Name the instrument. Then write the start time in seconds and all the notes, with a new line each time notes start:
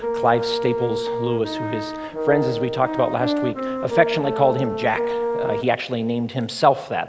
bassoon
0.00 A#3
1.42 D#4
2.12 D#3
2.82 D#4
3.18 D4
3.54 C4
3.89 A#3
4.20 A3
4.94 A#3